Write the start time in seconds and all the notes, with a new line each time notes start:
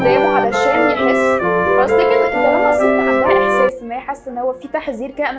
0.00 G3 D4 B4 G5
0.50 A3 A4 C5 F5
0.73 B3 D5
0.95 C4 G4 C5 E5
1.39 F3 F4 A4 D5
1.64 G3 B4
1.85 A3 E4 C5 F5
2.32 B3 D4 D5
2.77 C4 G4 E5
3.03 C5
3.23 G3 F4 D5
3.50 B4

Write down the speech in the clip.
قدامه علشان يحس خلاص لكن طالما الست عندها إحساس إن هي حاسة إن هو في تحذير كده أنا